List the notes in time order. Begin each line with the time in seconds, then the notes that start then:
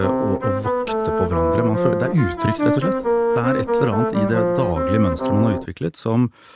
0.00 C3
0.40 C4
0.63 B3
0.86 A3
1.29 E3
1.71 F3
2.17 F4
2.36 E4
2.57 D4
2.80 C4
3.03 A#3
3.42 C4
3.66 A#3
3.90 A3
4.13 G3
4.31 F3
4.74 C4
5.17 C3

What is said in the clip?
og, og vokte på hverandre. Føler, det er utrygt, rett og slett. Det er et eller annet i det daglige mønsteret man har utviklet som